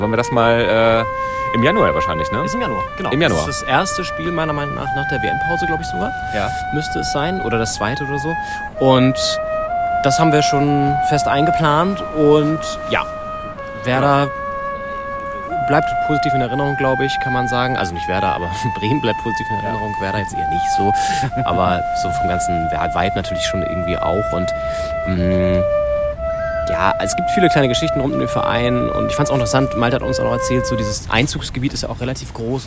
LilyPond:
\new Staff \with { instrumentName = "flute" } { \time 4/4 \tempo 4 = 62 ais'4 c''2 d''4~ | d''4 g''4 fis''2 | gis''4 dis''4 f''4 fis''8 f''8 | dis''2 cis''2 |
f''4 g''4. gis''8 a''4~ | a''4 g''4 f''2 | e''2 d''4 e''4 | f''8 e''8 d''2 c''4 | }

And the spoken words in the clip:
Wollen wir das mal äh, im Januar wahrscheinlich, ne? Ist im Januar, genau. Im Januar. Das ist das erste Spiel meiner Meinung nach nach der WM-Pause, glaube ich sogar. Ja. Müsste es sein. Oder das zweite oder so. Und das haben wir schon fest eingeplant. Und ja, Werder bleibt positiv in Erinnerung, glaube ich, kann man sagen. Also nicht Werder, aber Bremen bleibt positiv in Erinnerung. Ja. Werder jetzt eher nicht so. aber so vom ganzen Vibe natürlich schon irgendwie auch. Und mh, ja, es gibt viele kleine Geschichten rund um den Verein und ich fand es auch interessant, Malte hat uns auch noch erzählt, so dieses Einzugsgebiet ist ja auch relativ groß